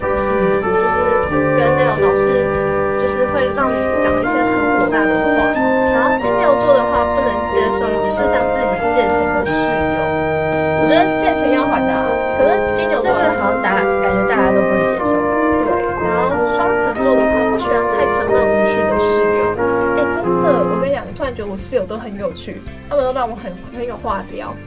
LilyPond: <<
  \new Staff \with { instrumentName = "trumpet" } { \time 4/4 \tempo 4 = 92 d''1~ | d''4. dis''4 f''4 g''8~ | g''8 a''4 ais''2~ ais''8~ | ais''8 f''2 g''4.~ |
g''1 | f''2 dis''4 d''4 | c''4 ais'4 dis''4 d''4 | dis''4 c''4 ais'4 gis'4 | }
  \new Staff \with { instrumentName = "horn" } { \time 4/4 b'4 a'8 b'8 c''4 b'4~ | b'4. c''4 ais'4.~ | ais'8 c''4 d''2 ais'8~ | ais'8 c''4 ais'2~ ais'8~ |
ais'2 c''2~ | c''4 b'4 c''4 ais'4~ | ais'8 a'8 ais'4 g'8 a'8 ais'4~ | ais'4 gis'4 f'2 | }
  \new Staff \with { instrumentName = "trombone" } { \time 4/4 g'4 a'4 g'8 fis'8 g'4~ | g'2~ g'8 f'4 dis'8~ | dis'4. f'2~ f'8 | dis'4. d'4 dis'4.~ |
dis'1 | d'8 c'8 g'2 f'4~ | f'8 dis'8 d'4 dis'4 f'4 | dis'2 cis'4 c'4 | }
  \new Staff \with { instrumentName = "tuba" } { \time 4/4 g4 fis4 d4 g4~ | g4. c'8 d'8 dis'8 d'8 dis'8 | d'8 c'4 ais2 g8~ | g8 gis4 ais4 dis4.~ |
dis8 dis'4 d'8 c'8 ais8 gis4~ | gis4 g4 c'4 d'8 dis'8 | f'8 f8 ais4 c'4 ais8 gis8 | g4 gis4 ais4 f4 | }
>>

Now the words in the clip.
嗯，就是跟那种老是。就是会让你讲一些很火大的话，然后金牛座的话不能接受老是向自己借钱的室友，我觉得借钱要还的啊。可是金牛座这个好像大感觉大家都不能接受吧？对。然后双子座的话不喜欢太沉闷无趣的室友。哎，真的，我跟你讲，突然觉得我室友都很有趣，他们都让我很很有话聊。